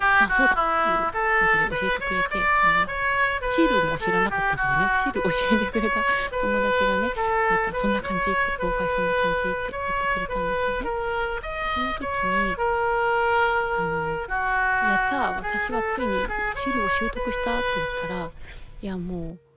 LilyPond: \new Staff \with { instrumentName = "oboe" } { \time 4/4 \tempo 4 = 105 g'8 fis'8 e'4 a'4 b'8 cis''8 | d''4 cis''4 b'4 a'8 g'8 | fis'4 b'4 cis''4 b'4~ | b'8 a'4 b'8 cis''4 b'4~ |
b'4 cis''4 b'4 ais'4 | dis''4 cis''4 ais'2~ | ais'4 fis'2 gis'8 a'8 | b'8 gis'8 cis''4 b'2 | }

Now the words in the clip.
まあそうだっていう感じで教えてくれてそのまあチルも知らなかったからねチル教えてくれた友達がねまたそんな感じってローファイそんな感じって言ってくれたんですよね。でその時にあの「やった私はついにチルを習得した」って言ったら「いやもう